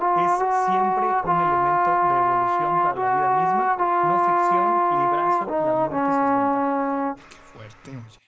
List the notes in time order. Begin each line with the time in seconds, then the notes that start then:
0.00 F4
0.39 F#4
1.26 F4
2.96 F#4
3.78 F4
5.48 D#4
5.90 C#4